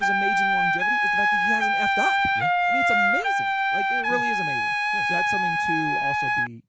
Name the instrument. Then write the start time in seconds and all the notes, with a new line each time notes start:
trumpet
0.00 G5
0.79 G#5
1.60 G5
2.40 F5
3.23 G5
4.03 G#5